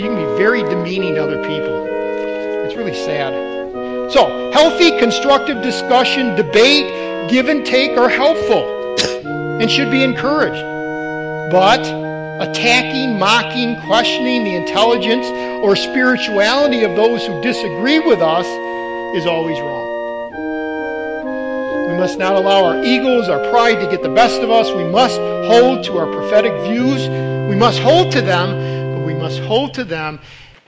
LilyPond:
<<
  \new Staff \with { instrumentName = "clarinet" } { \time 4/4 \tempo 4 = 65 gis'4 ais'4 b'4 cis''4 | dis''4 f''4 fis''4 cis''4 | dis''2 f''4 fis''4~ | fis''4 g''2 ais''4 |
b''16 ais''8. gis''2 ais''4~ | ais''2 g''4 gis''4 | g''4 f''4 dis''8 d''8 dis''4 | d''4 c''2. | }
  \new Staff \with { instrumentName = "horn" } { \time 4/4 dis'4 ais'4. gis'8 fis'4~ | fis'4 gis'4 ais'2 | fis'4 b'4 ais'2~ | ais'2. dis''4~ |
dis''2 cis''2~ | cis''4 d''4 ais'4 c''4 | ais'8 dis''8 c''2. | b'4 g'2. | }
  \new Staff \with { instrumentName = "horn" } { \time 4/4 b4 dis'2 cis'4 | b2 cis'4 fis'8 e'8 | dis'4 gis'8 fis'8 f'4 dis'4~ | dis'2. fis'4~ |
fis'4 f'8 dis'8 f'2~ | f'2 dis'4. f'8 | g'4 gis'4 g'4 gis'8 f'8 | d'8 g'16 f'16 e'2. | }
  \new Staff \with { instrumentName = "tuba" } { \time 4/4 gis4 g4 gis4 ais4 | b4 gis4 fis2 | b8 ais8 gis4 d4 dis4~ | dis2. dis'4 |
b2 ais2~ | ais2 dis'8 cis'8 c'8 d'8 | dis'8 c'8 gis8 ais8 c'4 f4 | g4 c2. | }
>>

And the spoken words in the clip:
You can be very demeaning to other people. It's really sad. So, healthy, constructive discussion, debate, give and take are helpful and should be encouraged. But attacking, mocking, questioning the intelligence or spirituality of those who disagree with us is always wrong. We must not allow our egos, our pride to get the best of us. We must hold to our prophetic views. We must hold to them, but we must hold to them